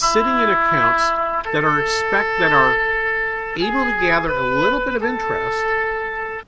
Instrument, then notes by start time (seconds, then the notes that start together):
oboe
0.01 E4
1.44 A4
3.60 G#4
4.28 B4
5.00 A4